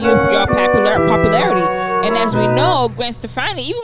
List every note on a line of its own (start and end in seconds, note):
0.00 0.47 A#3
0.00 0.47 C#4
0.00 0.46 C#5
0.00 0.48 F#5
0.47 0.93 B3
0.47 0.94 F#4
0.47 1.87 B4
0.47 0.94 D5
0.95 1.38 E3
0.95 1.38 G4
0.95 1.41 E5
1.38 2.31 F#3
1.38 2.08 F#4
1.38 2.32 C#5
1.87 2.32 A#4
2.09 2.32 E4
2.31 2.77 B2
2.31 2.79 D#4
2.31 2.78 F#4
2.31 2.78 B4